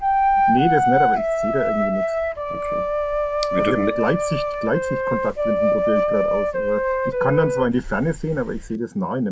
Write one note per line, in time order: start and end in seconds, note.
0.00 0.58 G5
0.58 1.16 F#5
1.16 2.34 E5
2.35 4.72 D5
4.72 5.31 C5
5.35 6.52 D5
6.52 7.11 C5
7.11 7.70 B4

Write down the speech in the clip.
Nee, das nicht, aber ich sehe da irgendwie nichts. Okay. Wir also dürfen Gleitsicht, Gleitsicht-Kontaktlinsen probiere ich gerade aus. Aber ich kann dann zwar in die Ferne sehen, aber ich sehe das nahe nicht